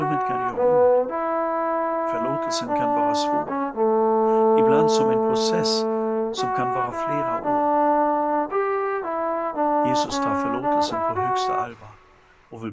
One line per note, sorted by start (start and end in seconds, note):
0.00 0.53 F#4
0.55 1.08 B3
1.08 2.66 E4
2.66 3.46 D4
3.48 3.73 C#4
3.73 6.37 A3
6.37 6.90 F#4
6.91 7.43 E4
7.43 8.49 D4
8.51 9.03 G4
9.03 9.54 E4
9.54 10.07 D4
10.10 10.61 C#4
10.61 10.88 D4
10.91 11.15 E4
11.15 11.68 F#4